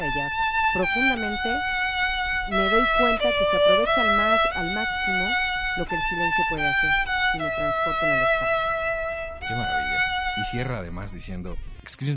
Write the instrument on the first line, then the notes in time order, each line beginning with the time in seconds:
violin
0.00 A5
0.82 G5
1.16 F#5
2.51 E5
3.20 D5
3.85 E5
4.51 F#5
5.89 A5
6.57 G5
7.05 F#5
7.39 E5
9.40 F#5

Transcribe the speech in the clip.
de jazz profundamente, me doy cuenta que se aprovecha al, más, al máximo lo que el silencio puede hacer y me transporto en el espacio. Qué maravilla. Y cierra además diciendo, excuse,